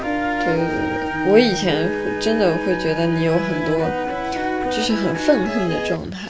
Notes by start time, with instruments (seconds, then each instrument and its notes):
0.00 tuba D4, cello F4, violin A#4, flute F5
0.56 cello D#4, tuba D#4, flute G5
1.10 tuba D#3
1.63 tuba G#3, violin B4, flute G#5
2.73 tuba F#3
3.24 tuba E3, cello E4
3.78 tuba B3, cello D#4, flute F#5
4.07 tuba C#4, cello E4
4.35 tuba D#4, cello F#4
4.63 tuba B3, cello D#4
4.88 tuba E4, cello E4, flute G#5
5.15 tuba D#4, cello F#4
5.44 tuba C#4, cello G#4, violin E5
5.67 tuba B3, violin D#5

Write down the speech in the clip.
对对对，我以前真的会觉得你有很多，就是很愤恨的状态。